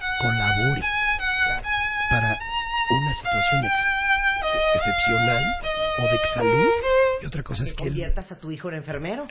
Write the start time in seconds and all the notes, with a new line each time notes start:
0.00 F#5
0.81 G#5
1.19 F#5
1.63 G#5
2.40 A#5
3.24 F5
3.62 G5
4.41 D#5
4.80 F5
5.63 D#5
6.39 A#4
6.82 C5